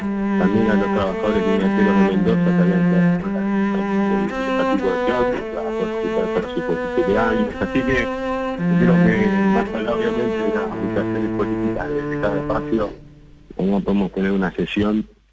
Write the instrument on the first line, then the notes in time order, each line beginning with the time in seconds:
cello
0.00 G3
1.07 A3
1.62 G3
2.12 F3
3.22 G3
4.30 C4
4.79 B3
5.39 A3
6.43 B3
7.53 C4
8.58 F3
9.13 G3
9.66 A3
10.70 A2
11.78 D3